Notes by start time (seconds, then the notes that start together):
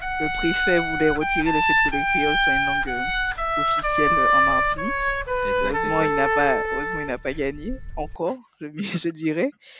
0.00 F#5
1.20 G5
1.45 A5
1.91 G5
2.86 F#5
3.36 E5
3.82 D5
4.76 C#5
5.26 B4
5.72 A4